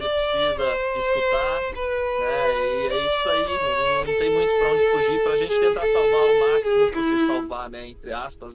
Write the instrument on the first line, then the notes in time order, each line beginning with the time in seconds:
violin
0.00 D5
0.57 C5
1.75 B4
2.90 D5
3.47 C#5
4.05 A4
5.47 G#4
5.81 A4
6.63 G#4
6.94 E4